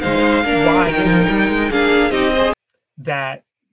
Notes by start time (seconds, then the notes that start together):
0.00 G#3 D#4 C5 F5
0.43 A#3 D4 A#4
0.87 D#3 D#4 G5
1.05 F3
1.29 G3
1.49 G#3
1.69 A#3 D4 G#4 F5
2.10 C4 D#4 G4 D#5
2.33 G#4 C5